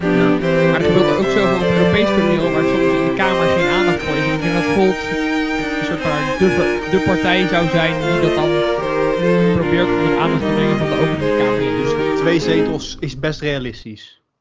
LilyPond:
<<
  \new Staff \with { instrumentName = "violin" } { \time 4/4 \tempo 4 = 150 g'4 c''4 d''4 e''4 | d''2 c''2 | dis''4 f''4 g''4 gis''4 | g''2. gis''4~ |
gis''4 g''2. | f''8 dis''8 d''4 c''2 | ais'2 dis''2 | c''4 ais'2 gis'4 | }
  \new Staff \with { instrumentName = "violin" } { \time 4/4 d'4 g'4 a'8 b'8 c''4~ | c''4 b'4 g'2 | c''4. ais'2~ ais'8~ | ais'2. c''4 |
ais'2. c''4~ | c''4 ais'2 a'4 | f'2 dis'8 f'8 g'4 | gis'2 g'4 dis'4 | }
  \new Staff \with { instrumentName = "viola" } { \time 4/4 b4 c'4 f4 g8 g'8 | a'4 g'8 f'8 e'2 | g'4 f'4 dis'4 d'4 | dis'1 |
f'4 dis'2. | f'2 g'4 f'8 dis'8 | d'4. c'8 ais4 dis'4~ | dis'4. ais8 dis'8 cis'8 c'4 | }
  \new Staff \with { instrumentName = "cello" } { \time 4/4 f4 e4 d4 c4 | f4 g4 c2 | c'4 d'4 c'4 ais4 | dis'2 d'4 c'4 |
d'4 dis'4. d'8 c'8 ais8 | a4 ais4 dis4 f4 | ais,4 ais8 gis8 g4 dis4 | gis4 dis2 gis,4 | }
>>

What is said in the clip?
Ja. Maar er gebeurt er ook zoveel op Europees toneel waar soms in de Kamer geen aandacht voor is. En ik denk dat Volt een soort van de, ver- de partij zou zijn die dat dan probeert onder de aandacht te brengen van de overige Kamerleden. Dus twee zetels is best realistisch.